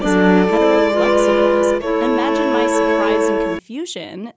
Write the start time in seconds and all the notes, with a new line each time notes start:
0.00 F#3 D4 A4 D5
0.48 G#3 E4
0.92 F4 B4
1.79 A3 E4 A4 C#5